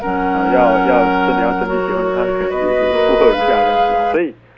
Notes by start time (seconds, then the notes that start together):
0.00 F#3 C#4 A#4 F#5
1.66 F#4 C#5
2.49 B3 B4 D#5
2.92 A#3
3.32 G#3 G#4 F5